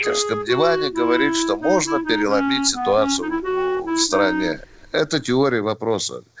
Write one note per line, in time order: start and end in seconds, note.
0.00 0.45 G#4
0.46 0.91 F#4
0.92 1.58 E4
1.58 1.81 D#4
1.84 2.03 E4
2.03 2.25 D#4
2.26 2.71 C#4
2.72 2.94 B3
2.96 3.18 C#4
3.19 3.29 D#4
3.29 3.41 E4
3.42 3.83 F#4
3.83 4.05 E4
4.08 4.53 D#4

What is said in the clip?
питерском диване, говорить, что можно переломить ситуацию в стране. Это теория вопроса.